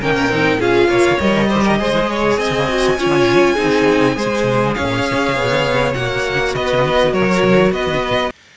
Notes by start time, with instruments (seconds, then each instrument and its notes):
0.00 cello A#3, viola C#4, violin A#4 G5
0.29 cello C4, viola D#4
0.59 cello C#4, viola F4, violin G#4 F5
0.87 cello A#3, violin C#5
1.19 cello G3, viola A#4, violin D#5
1.48 viola G4, violin C5
1.62 violin A#4
1.78 cello G#3, viola G#4, violin C5
2.09 violin C#5
2.36 cello C4, violin D#5 G#5
2.68 viola F#4
2.98 cello C#4, viola F4, violin C#5
3.53 cello C4, viola D#4, violin G#4
4.14 cello G#3, viola G#4, violin C5
4.74 cello C#4, violin C#5 F5
5.35 cello B3
5.94 cello A#3, viola F#4, violin F#5
6.53 cello B3, violin B4 D#5
7.12 cello F#3, violin A#4 C#5
7.71 cello B3, violin B4 D#5